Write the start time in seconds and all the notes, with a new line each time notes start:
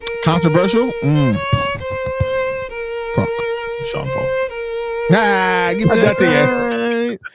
0.01 A#4
1.13 C5
1.33 C#5
1.79 C5
2.69 A#4
4.04 C5
4.49 A#4
5.81 C5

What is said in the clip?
Controversial? Mm. Fuck. Sean Paul. Ah, give me that. got to